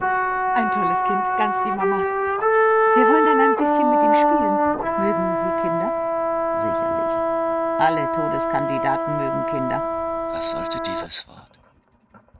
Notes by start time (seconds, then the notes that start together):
0.00 F#4
1.79 G4
2.41 A4
3.58 D4
4.81 E4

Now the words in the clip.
Ein tolles Kind, ganz die Mama. Wir wollen dann ein bisschen mit ihm spielen. Mögen Sie Kinder? Sicherlich. Alle Todeskandidaten mögen Kinder. Was sollte dieses Wort,